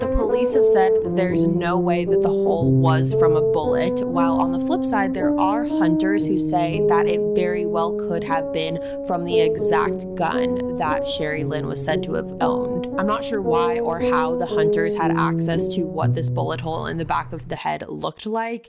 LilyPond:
\new Staff \with { instrumentName = "tuba" } { \time 4/4 \tempo 4 = 116 c'8 b8 a4 f8 e8 f4 | g4 c4 a4 b4 | c'2 d'4 dis'4 | dis4 gis2. |
cis'2 a8 gis8 fis4 | b4 cis'4 cis4 fis4 | b4 cis'4 ais4 b4 | gis4 e4 fis4 b,4 | }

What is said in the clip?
the police have said that there's no way that the hole was from a bullet, while on the flip side there are are hunters who say that it very well could have been from the exact gun that Sherilynn was said to have owned. I'm not sure why or how the hunters had access to what this bullet hole in the back of the head looked like.